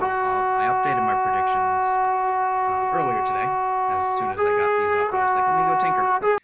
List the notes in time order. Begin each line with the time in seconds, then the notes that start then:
0.00 F#4
4.37 G#4
5.11 F#4
6.21 G#4